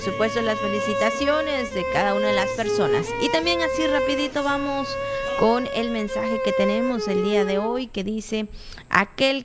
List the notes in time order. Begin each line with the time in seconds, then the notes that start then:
0.00 C#5
1.70 C5
2.62 G#4
3.05 A#4
3.43 C5
4.35 C#5
6.08 C5
6.94 G#4